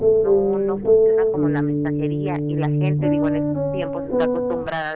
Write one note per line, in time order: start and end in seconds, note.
0.00 0.24 A3
0.24 0.79 G3
0.84 1.34 A3
1.34 2.99 D3
3.02 3.53 D4
3.53 4.08 C#4
4.11 4.66 B3